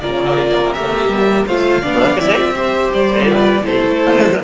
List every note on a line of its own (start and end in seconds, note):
0.00 0.76 A#3
0.00 0.74 F4
0.00 1.46 A#4
0.00 0.72 D5
0.72 1.08 A3
0.72 1.48 G4
0.72 1.45 E5
1.08 1.45 G3
1.46 1.82 A3
1.46 1.83 F4
1.46 1.81 C5
1.46 2.19 F5
1.81 2.18 B3
1.81 2.19 D4
1.81 2.53 D5
2.18 2.90 C4
2.18 2.36 E4
2.18 2.91 E5
2.36 2.54 F4
2.55 3.24 G4
2.55 3.27 C5
2.93 3.64 G3
2.93 3.65 D5
3.24 3.60 F4
3.24 3.64 B4
3.62 4.36 A3
3.62 4.35 E4
3.62 4.36 A4
3.62 4.36 C5